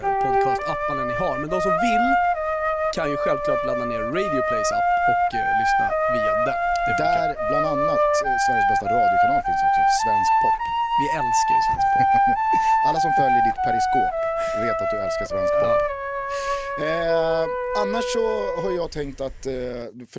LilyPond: \new Staff \with { instrumentName = "flute" } { \time 4/4 \tempo 4 = 102 g'4 d''4. dis''8 f''4 | dis''4 d''2 dis''4 | f''4 g''4 dis''4 f''4~ | f''8 dis''8 d''4 g''4 f''4 |
g''4 a''4 ais''4 a''4 | g''4 a''4 g''4 fis''4 | e''2 d''4 cis''4~ | cis''4 b'2. | }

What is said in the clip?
podcast-apparna ni har. Men de som vill kan ju självklart ladda ner Radio Plays app och eh, lyssna via den. Där bland annat eh, Sveriges bästa radiokanal finns också, Svensk Pop. Vi älskar ju svensk pop. Alla som följer ditt periskop vet att du älskar svensk pop. Ja. Eh, annars så har jag tänkt att, eh, för